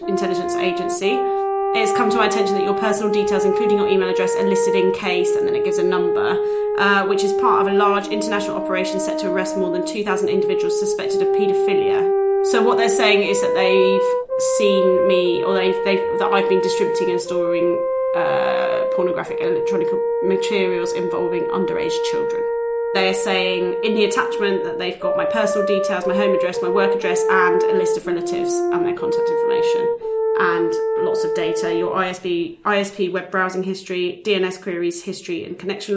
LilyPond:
\new Staff \with { instrumentName = "horn" } { \time 4/4 \tempo 4 = 60 f'4 g'2 gis'4 | ais'4 gis'2 g'4 | dis'2 gis'4 g'4~ | g'4~ g'16 b'4 c''4 ais'8.~ |
ais'4~ ais'16 c''2 ais'8.~ | ais'1~ | ais'4 d''4 c''8 ais'8 a'4 | f'4 ais'4 a'2 | }